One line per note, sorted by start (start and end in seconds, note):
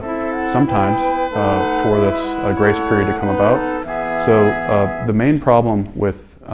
0.00 0.64 C4
0.00 1.31 E4
0.00 0.64 A4
0.00 0.31 E5
0.31 0.63 F#5
0.66 1.30 B3
0.66 2.55 B4
0.66 1.30 G5
1.30 1.92 A3
1.30 1.93 D#4
1.30 1.91 F#5
1.91 2.56 G#3
1.91 3.21 E4
1.91 2.22 E5
2.22 3.82 F#5
2.55 3.22 A3
2.55 3.19 C#5
3.21 3.83 B3
3.21 3.83 D#4
3.21 3.53 B4
3.53 3.85 A4
3.83 5.11 E3
3.83 5.11 B3
3.83 5.14 G#4
3.83 5.11 E5